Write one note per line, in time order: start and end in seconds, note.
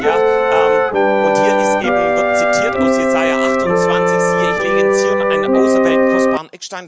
0.00 0.92 A3
0.00 0.92 A4
0.00 0.91 C5
0.00 0.91 F#5
0.91 1.82 G3
0.91 1.83 D4
0.91 1.82 B4
0.91 1.83 G5
1.82 2.73 B3
1.82 3.67 G4
1.82 2.73 D5
1.82 2.74 F5
2.73 3.64 C4
2.73 4.54 C5
2.73 3.65 E5
3.64 4.55 F3
3.64 4.58 A4
3.64 5.47 D5
4.56 5.46 G3
4.56 6.37 G4
4.56 5.45 B4
5.45 6.37 C4
5.45 6.36 C5
5.52 6.37 D#5